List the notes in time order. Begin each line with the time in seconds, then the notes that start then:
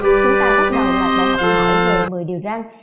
0.00 G3 G4 B4 D5
0.70 C4 C5 D#5
1.37 F3 A4 F5